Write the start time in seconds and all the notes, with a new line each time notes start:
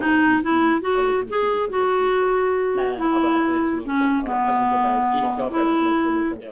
0.00 D#4
0.43 E4
0.81 F#4
1.29 G#4
1.69 F#4
2.96 E4
3.85 C#4
4.24 B3
5.50 E4